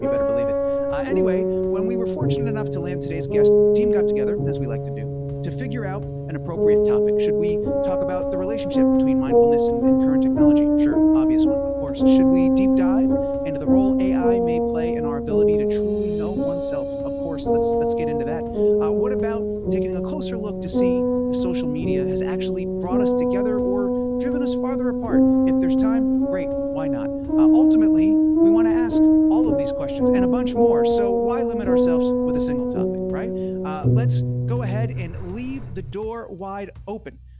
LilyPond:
\new Staff \with { instrumentName = "tuba" } { \time 4/4 \tempo 4 = 55 cis'4 fis4 cis4 gis4 | cis2 gis4 cis'4 | c'8 ais8 c'8 d'8 dis'8 cis'8 c'4 | cis'8 c'8 ais4 gis4 cis'4 |
ais4 gis4 fis4 b4 | fis4 b2 c'4 | cis'4 dis'4 e'8 dis'8 cis'8 b8 | ais4 b4 fis4 b,4 | }